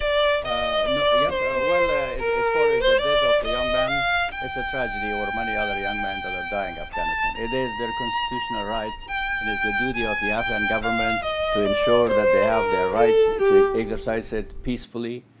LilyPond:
\new Staff \with { instrumentName = "violin" } { \time 4/4 \tempo 4 = 139 d''4 dis''4 d''4 c''4~ | c''4 ais'4. c''8 d''4 | dis''4 f''4 g''2~ | g''1 |
a''4 ais''2.~ | ais''4 g''2 gis''4 | g''4 f''4 dis''4 d''4 | c''4 ais'4 a'4 g'4 | }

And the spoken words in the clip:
Uh, no, yes. Uh, well, uh, as, as, far as the death of the young man, it's a tragedy, or many other young men that are dying in Afghanistan. It is their constitutional right. And It is the duty of the Afghan government to ensure that they have their right to exercise it peacefully.